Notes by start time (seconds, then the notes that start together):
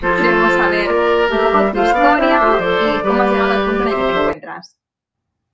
0.01 F3 F4 A4 C5
0.84 A#3 A#4 D5
1.28 A3 G4 E5
1.52 G3
1.72 A3 F4 C5 F5
1.91 B3 D4 D5
2.16 C4 E4 G4 E5
2.39 A3 F4 C5
2.50 G4
2.58 F3 A4 D5
2.83 D3
3.02 G3 G4 B4
3.88 C3 C5 E5
4.13 D3